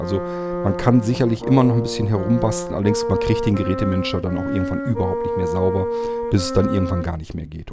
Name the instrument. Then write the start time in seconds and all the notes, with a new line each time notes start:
bassoon
0.00 F3
1.39 A#2
2.14 F3
2.82 A#3
3.52 C4
4.24 C#4
4.94 A#3
6.34 C4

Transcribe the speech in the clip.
Also man kann sicherlich immer noch ein bisschen herumbasteln. Allerdings man kriegt den Gerätemanager dann auch irgendwann überhaupt nicht mehr sauber, bis es dann irgendwann gar nicht mehr geht.